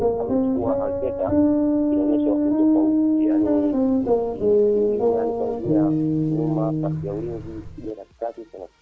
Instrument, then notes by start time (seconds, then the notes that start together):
tuba
0.00 A#3
0.28 C4
0.65 C#4
1.28 D4
2.50 D#4
3.45 D4
3.72 C4
4.06 A#3
4.39 G#3
4.99 A#3
5.65 D#3